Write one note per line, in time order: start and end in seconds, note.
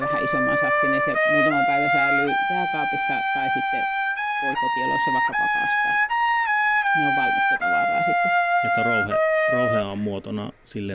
0.00 1.14 D5
1.14 1.50 D#5
1.50 2.26 F5
2.26 4.16 G5
4.16 4.54 G#5
4.55 5.31 A#5
5.32 6.08 G#5
6.09 6.46 A#5
6.46 6.83 G#5
6.83 7.59 G5
7.60 9.10 F5
9.10 9.86 D#5